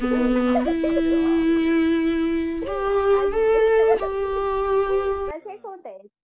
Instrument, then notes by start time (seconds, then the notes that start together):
viola
0.00 B3
0.65 E4
2.67 G4
3.32 A4
3.99 G4